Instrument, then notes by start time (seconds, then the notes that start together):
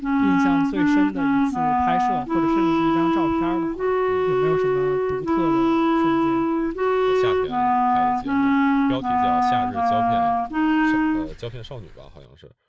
clarinet
0.00 C#4
0.73 D4
1.14 C#4
1.50 B3
2.26 E4
3.75 F#4
5.23 E4
6.74 F#4
7.47 B3
8.24 C#4
8.99 B3
9.72 A#3
10.50 D#4